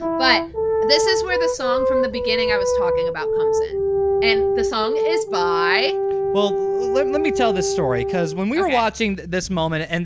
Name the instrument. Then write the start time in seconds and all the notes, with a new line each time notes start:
horn
0.00 E4
0.54 A4
1.28 B4
1.58 C5
2.11 B4
3.17 A4
3.68 G4
4.76 A4
5.27 G4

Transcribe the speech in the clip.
but this is where the song from the beginning I was talking about comes in, and the song is by. Well, let, let me tell this story because when we were watching this moment and